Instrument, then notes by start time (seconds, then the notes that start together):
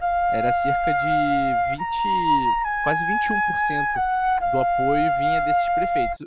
flute
0.00 F5
1.78 A#5
2.64 G#5
3.95 F#5
4.40 F5